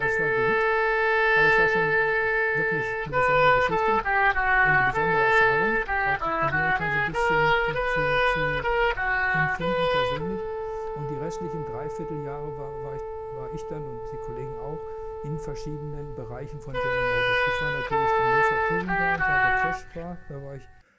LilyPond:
\new Staff \with { instrumentName = "oboe" } { \time 4/4 \tempo 4 = 97 a'1~ | a'4 b'4 a'8 g'8 fis'4 | a'4. g'8 e'8 fis'8 gis'8 ais'8~ | ais'8 b'4. ais'8 fis'4 b'8~ |
b'8 a'2.~ a'8~ | a'1~ | a'2. b'4~ | b'4 a'4. g'8 fis'4 | }